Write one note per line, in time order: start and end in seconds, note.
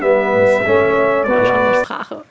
0.00 0.62 G3
0.00 0.64 B3
0.00 0.66 B4
0.00 1.23 E5
0.64 1.26 A3
0.64 1.27 C#4
0.64 1.26 C#5
1.23 1.84 B3
1.23 1.84 F#4
1.23 1.84 B4
1.23 1.84 D5